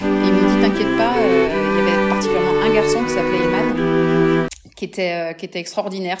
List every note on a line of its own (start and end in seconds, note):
0.00 0.74 G3
0.00 0.76 B3
0.00 0.73 D4
0.00 1.13 G4
0.73 1.49 C3
0.73 1.48 C4
0.73 1.10 E4
1.13 1.49 F#4
1.13 1.50 A4
1.48 2.26 G3
1.48 2.98 D4
1.48 2.24 G4
1.48 2.23 B4
2.23 3.01 D3
2.23 3.75 F#4
2.23 2.98 A4
2.98 3.75 D#3
2.98 4.48 B3
2.98 3.73 B4
3.75 4.48 E3
3.75 4.48 E4
3.75 4.48 G4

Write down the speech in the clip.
Et ils m'ont dit, t'inquiète pas. Euh, il y avait particulièrement un garçon qui s'appelait Iman qui était euh, qui était extraordinaire.